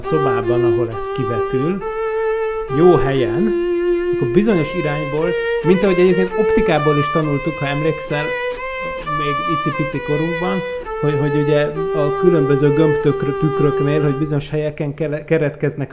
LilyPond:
\new Staff \with { instrumentName = "viola" } { \time 4/4 \tempo 4 = 133 g'4 f'4 g'2 | a'2 g'4 f'4~ | f'2 c''4. ais'8~ | ais'8 a'16 b'16 c''8 ais'8 a'4 d''4 |
c''2 b'4 c''4 | d''4. c''8 b'2 | a'2 g'2 | a'4 g'2. | }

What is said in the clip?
szobában, ahol ez kivetül, jó helyen, akkor bizonyos irányból, mint ahogy egyébként optikából is tanultuk, ha emlékszel, még icipici korunkban, hogy, hogy ugye a különböző gömbtükröknél, hogy bizonyos helyeken keretkeznek